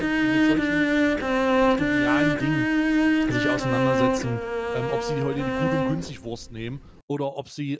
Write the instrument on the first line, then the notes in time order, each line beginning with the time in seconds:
cello
0.00 D#4
0.57 D4
1.20 C4
1.78 D4
2.39 D#4
3.31 D4
3.59 C4
4.22 A#3
5.38 C4